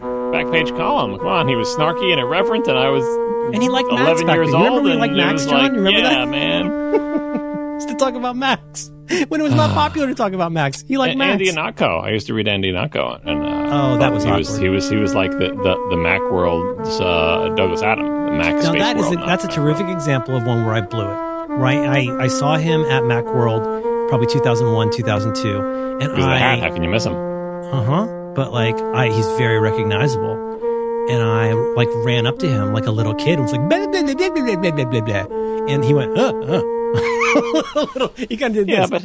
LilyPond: \new Staff \with { instrumentName = "bassoon" } { \time 4/4 \tempo 4 = 51 b,4 b4 ais4 b4 | cis'4 d'2 d4~ | d2.~ d16 d'8.~ | d'16 cis'4 b4 a4 d'8.~ |
d'16 e'4 f'8 e'8 d'8 c'8 ais8 a16~ | a16 ais4 c'4 f4.~ f16~ | f16 a4.~ a16 ais4. c'8 | d'4 dis'4 a4 ais4 | }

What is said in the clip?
Backpage column. Come on, he was snarky and irreverent, and I was And he liked Macs eleven back years. You old. remember when he liked Macs, John? like, You remember yeah, that? man. To talk about Macs. When it was not popular to talk about Macs. He liked And Macs. Andy Ihnatko. I used to read Andy Ihnatko, and uh, Oh, that was he was he was he was like the the the Mac world's uh, Douglas Adams, the Mac Now space that is world. a, that's a Mac terrific example of one where I blew it. Right, I I saw him at MacWorld probably 2001, 2002, and World. I how can you miss him? uh huh. But like I, he's very recognizable, and I like ran up to him like a little kid and was like blah blah blah blah blah blah blah blah, and he went uh uh. a little, he kind of did Yeah, this.